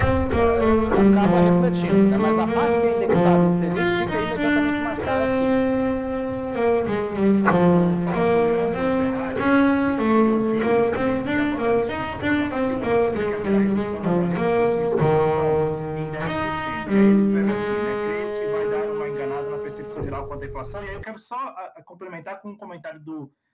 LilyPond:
\new Staff \with { instrumentName = "double bass" } { \time 4/4 \tempo 4 = 96 c'8 ais8 a8 g8 f4 g8 a8 | ais4 f4 f'8 dis'8 d'4 | c'2~ c'8 ais8 gis8 g8 | f4 ais4 c'4 cis'4 |
a4 ais8 c'8 d'8 ais8 dis'8 d'8 | c'8 ais8 gis8 g8 gis8 f8 ais4 | dis2 dis'4 g4 | gis1 | }